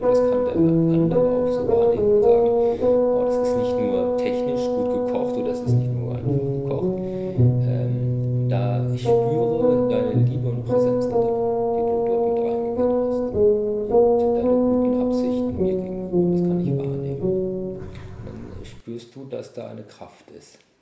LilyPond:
\new Staff \with { instrumentName = "tuba" } { \time 4/4 \tempo 4 = 108 b4 e4 b4 ais8 gis8 | ais4 b2.~ | b2~ b16 b,4 cis8.~ | cis16 fis4 b,2~ b,8.~ |
b,16 ais4 b4 b,4 b8. | ais2. b4 | gis4 ais4 b2 | fis4 f4 cis4 fis4 | }